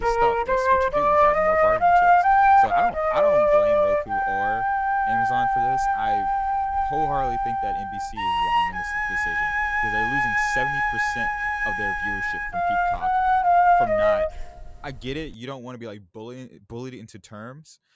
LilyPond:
\new Staff \with { instrumentName = "flute" } { \time 4/4 \tempo 4 = 134 ais'4 c''4 d''4 dis''4 | f''4 g''4 f''8 dis''8 d''4~ | d''4 g''2.~ | g''1~ |
g''2~ g''16 ais''4~ ais''16 gis''8~ | gis''1~ | gis''1 | f''4 fis''4 f''4 dis''4 | }